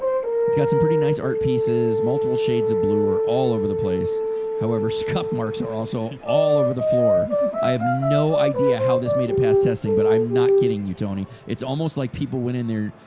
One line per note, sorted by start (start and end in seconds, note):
0.00 0.23 C5
0.23 1.20 A#4
1.20 6.24 A4
6.25 6.76 D5
6.77 7.28 D#5
7.29 7.53 D5
7.53 7.78 E5
7.79 8.02 F5
8.02 8.27 E5
8.28 8.54 D5
8.54 8.78 B4
8.78 9.03 C5
9.04 9.28 D5
9.28 9.78 G4
9.84 10.29 A4
10.29 10.79 G4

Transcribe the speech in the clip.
It's got some pretty nice art pieces. Multiple shades of blue are all over the place. However, scuff marks are also all over the floor. I have no idea how this made it past testing, but I'm not kidding you, Tony. It's almost like people went in there